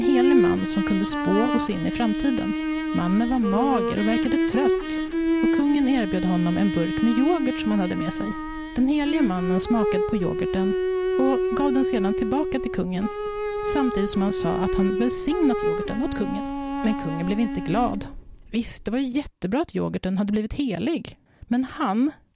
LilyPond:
\new Staff \with { instrumentName = "viola" } { \time 4/4 \tempo 4 = 106 f'4 dis'4 d'4 dis'4~ | dis'2 ais4 dis'8 e'8 | fis'8 dis'8 e'4 dis'2~ | dis'1 |
e'8 fis'8 gis'4 fis'2~ | fis'2. gis'4~ | gis'4 fis'2 gis'4 | cis'1 | }